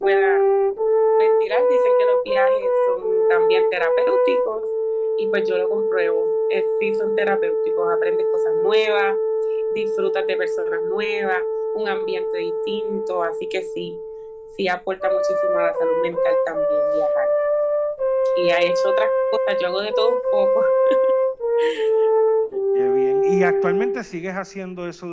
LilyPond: \new Staff \with { instrumentName = "horn" } { \time 4/4 \tempo 4 = 80 g'4 a'4 b'4 c''8 b'8 | a'4 b'4 a'2~ | a'1~ | a'1~ |
a'1 | d''4 b'8 c''8 d''2 | c''2~ c''8 b'8 c''4~ | c''8 ais'8 a'4 g'2 | }